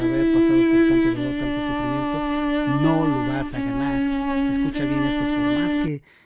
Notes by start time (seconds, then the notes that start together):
0.00 E4
1.16 D4
3.54 C#4
4.73 D4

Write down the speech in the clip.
haber pasado por tanto dolor, tanto sufrimiento, no lo vas a ganar. Escucha bien esto, por más que,